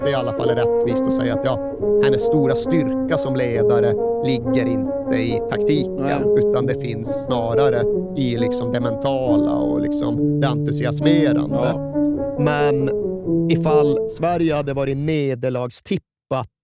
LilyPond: \new Staff \with { instrumentName = "tuba" } { \time 4/4 \tempo 4 = 136 cis'4 ais4 c'4 cis'4 | gis4 ais4 c'4 cis'4 | gis4 ais4 c'4 cis'8 c'8 | ais8 gis8 fis4 gis4 cis4 |
cis'8 b8 a8 gis8 fis4 b4 | cis'4 d'2 d4~ | d4 d'4 cis'4 d'8 cis'8 | b8 a8 gis8 fis8 e4 a4 | }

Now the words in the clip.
det i alla fall är rättvist att säga att ja, hennes stora styrka som ledare ligger inte i taktiken, Nej. utan det finns snarare i liksom det mentala och liksom det entusiasmerande. Ja. Men ifall Sverige hade varit nederlagstippat